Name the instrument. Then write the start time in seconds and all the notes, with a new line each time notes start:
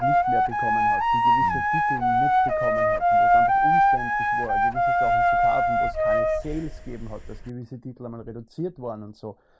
flute
0.00 F5
0.22 F#5
0.50 G#5
1.00 A#5
1.49 G#5
1.99 F#5
2.48 D#5
2.99 F5
3.48 G5
3.96 G#5
4.48 G5
4.73 F5
5.94 D#5